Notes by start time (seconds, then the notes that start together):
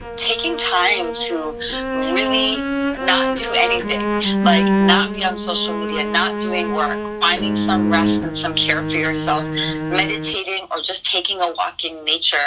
0.00 A#3
1.71 C4
2.53 C#4
2.97 C4
3.37 A#3
3.82 G#3
4.23 G3
5.03 G#3
7.39 G#2
8.22 D#3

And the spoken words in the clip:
taking time to really not do anything, like not be on social media, not doing work, finding some rest and some care for yourself, meditating or just taking a walk in nature.